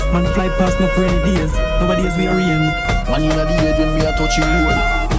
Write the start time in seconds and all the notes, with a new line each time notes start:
0.00 C#5
1.53 D#5
2.02 F5
3.05 D#5
4.06 F5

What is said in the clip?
Man fly past no for any days. Nowadays we are in. One inna the head when me a touch him road.